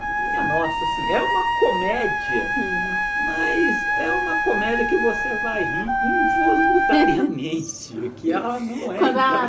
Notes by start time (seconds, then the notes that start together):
0.00 G#5
0.62 A#5
1.92 G#5
5.85 G5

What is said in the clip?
minha nossa, assim, é uma comédia, Uhum. mas é uma comédia que você vai rir involuntariamente, que ela não é Quando ela